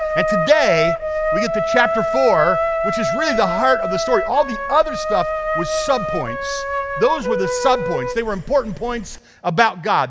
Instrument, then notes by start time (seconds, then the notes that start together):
flute
0.00 D#5
0.50 E5
0.99 D#5
1.44 E5
4.31 C#5
4.82 D#5
6.24 C#5
7.22 B4